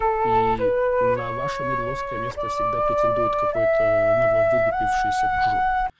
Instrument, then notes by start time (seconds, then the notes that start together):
flute
0.00 A4
0.59 B4
1.16 C#5
2.35 D5
3.53 E5
4.71 F#5